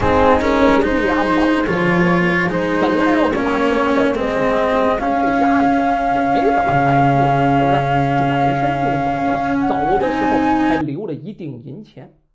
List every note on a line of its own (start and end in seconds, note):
0.00 1.66 G#3
0.00 0.40 C4
0.00 0.82 D#4
0.00 0.41 G#4
0.40 0.81 C#4
0.40 0.83 A#4
0.81 1.65 D#4
0.81 10.81 G#4
0.81 1.66 C5
1.66 2.49 F3
1.66 2.49 F4
1.66 2.49 C#5
2.49 3.32 G#3
2.49 3.32 D#4
2.49 3.32 C5
3.32 4.17 A#3
3.32 4.15 C#4
3.32 4.16 C#5
4.15 4.98 G#3
4.15 4.98 C4
4.15 4.99 D#5
4.98 6.65 C#4
4.98 10.00 C#4
4.98 9.57 F5
6.68 9.16 C#3
9.16 9.99 C#4
9.60 9.99 F#5
9.99 10.81 C4
9.99 10.81 D#4
9.99 10.81 G#5